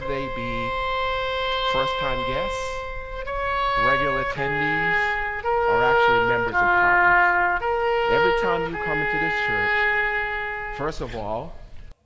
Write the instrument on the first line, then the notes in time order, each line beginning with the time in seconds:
oboe
0.00 C5
3.25 C#5
4.35 G#4
5.43 A#4
6.52 F4
7.60 A#4
8.72 G#4